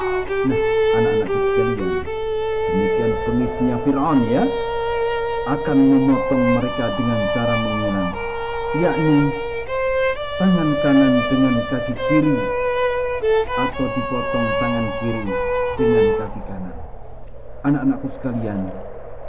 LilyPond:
\new Staff \with { instrumentName = "violin" } { \time 4/4 \tempo 4 = 118 fis'8 g'8 a'4. g'4 fis'8 | a'1 | ais'1 | c''4 d''2. |
ais'2. c''4 | d''2.~ d''8 c''8 | b'2 a'8 b'8 cis''4~ | cis''2 b'4 a'4 | }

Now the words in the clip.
Nah anak-anakku sekalian Demikian pengisnya Fir'aun ya. Akan memotong mereka dengan cara menyilang Yakni Tangan kanan dengan kaki kiri Atau dipotong tangan kiri dengan kaki kanan. Anak-anakku sekalian,